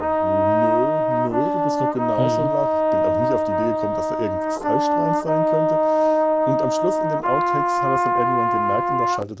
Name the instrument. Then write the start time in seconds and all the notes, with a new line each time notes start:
trombone
0.00 D#4
1.31 D4
1.97 D#4
4.62 D4
5.25 D#4
7.22 F4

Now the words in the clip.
nö, nö, du bist noch genauso mhm. laut. Ich bin auch nicht auf die Idee gekommen, dass da irgendwas falsch dran sein könnte. Und am Schluss in den Outtakes hat er es dann irgendwann gemerkt und da schaltet